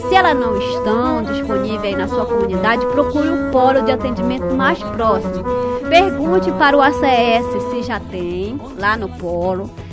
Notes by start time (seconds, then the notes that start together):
0.00 B3
1.02 D#4
1.24 C#4
1.48 C4
1.67 G#3
1.89 C#4
2.08 B3
2.27 A#3
2.51 F#3
2.72 B3
3.13 C#4
3.54 B3
3.76 A3
3.97 G#3
4.15 F#3
4.39 F3
4.57 F#3
4.79 G#3
4.98 A3
5.22 F#3
5.42 B3
5.80 C#4
6.23 F#3
6.66 B3